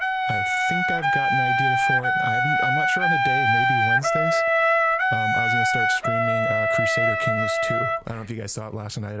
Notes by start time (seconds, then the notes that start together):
0.00 F#5
1.01 G5
2.02 F#5
3.00 G5
4.03 E5
4.99 F#5
6.03 E5